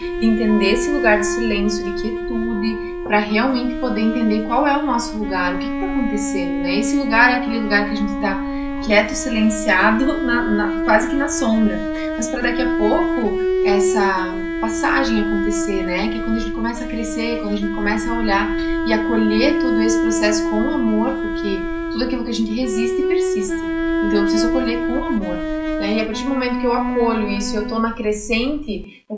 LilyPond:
\new Staff \with { instrumentName = "viola" } { \time 4/4 \tempo 4 = 69 f'1 | dis'2 cis'2~ | cis'2~ cis'16 dis'4 e'8.~ | e'4~ e'16 dis'4 e'4 fis'8.~ |
fis'16 e'2. dis'8.~ | dis'16 e'2.~ e'8.~ | e'2 fis'4 e'4~ | e'4 dis'4 b2 | }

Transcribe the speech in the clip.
de entender esse lugar de silêncio, de quietude, para realmente poder entender qual é o nosso lugar, o que está acontecendo, né? Esse lugar é aquele lugar que a gente está quieto, silenciado, na, na, quase que na sombra. Mas para daqui a pouco essa passagem acontecer, né? Que é quando a gente começa a crescer, quando a gente começa a olhar e acolher todo esse processo com amor, porque tudo aquilo que a gente resiste persiste. Então eu preciso acolher com amor. Né? E a partir do momento que eu acolho isso e eu estou na crescente, eu